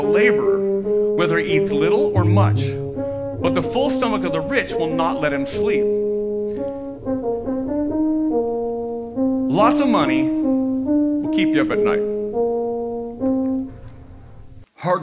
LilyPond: \new Staff \with { instrumentName = "tuba" } { \time 4/4 \tempo 4 = 141 gis4 g4 gis4. g8 | gis4 gis,4 cis4 cis'4 | c'8 ais8 c'4 cis'4 ais8 c'8 | cis'4 gis2~ gis8 cis'8~ |
cis'8 c'8 ais8 c'8 d'8 dis'4 ais8~ | ais4. c'4 d'4 dis'8~ | dis'8 c'4 d'4 dis'4 gis8~ | gis4 ais2 c'4 | }